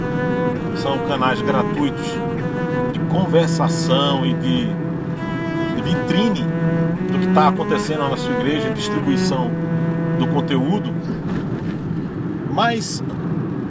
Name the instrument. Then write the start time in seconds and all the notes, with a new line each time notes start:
cello
0.00 B3
0.56 A#3
1.17 G#3
1.78 A#3
2.40 B3
2.94 E3
5.17 E4
5.77 B3
6.36 E3
6.97 F#3
7.56 G#3
7.87 A#3
8.16 B3
8.48 A3
8.76 G#3
9.03 F#3
9.34 E3